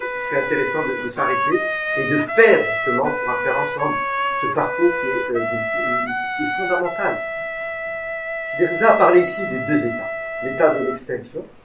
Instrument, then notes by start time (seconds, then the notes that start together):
trumpet
0.00 B4
1.16 C#5
1.51 D#5
2.27 E5
3.03 B4
3.78 C#5
4.56 B4
5.34 E5
6.06 F#5
6.84 E5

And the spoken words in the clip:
serait intéressant de, s'arrêter et de faire justement, on va faire ensemble ce parcours qui est, euh, qui est fondamental. C'est-à-dire a parlé ici de deux états, l'état de l'extinction